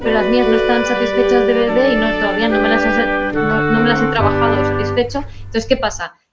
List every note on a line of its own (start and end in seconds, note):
0.00 0.42 B3
0.00 0.83 F#4
0.00 1.67 B4
0.00 2.49 D5
0.42 0.84 A3
0.83 1.67 G3
0.83 1.66 G4
1.66 2.47 F#3
1.66 3.73 D4
1.66 2.50 A4
2.47 3.31 G3
2.47 3.33 G4
2.47 3.33 B4
3.32 4.15 D3
3.32 4.17 F#4
3.32 4.16 A4
3.73 4.15 C4
4.16 5.01 G2
4.16 4.99 B3
4.16 5.01 D4
4.16 5.01 G4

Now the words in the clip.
pero las mías no están satisfechas de bebé y no todavía no me las, no, me las he trabajado satisfecho. Entonces, ¿qué pasa?